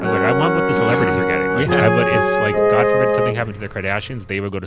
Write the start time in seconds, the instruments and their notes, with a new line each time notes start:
0.00 tuba F#3, trombone C#4, horn A#4, trumpet F#5
1.65 tuba F3, trombone G#4, horn C#5, trumpet G#5
2.11 tuba F#3
2.52 tuba G#3, horn C5, trumpet D#5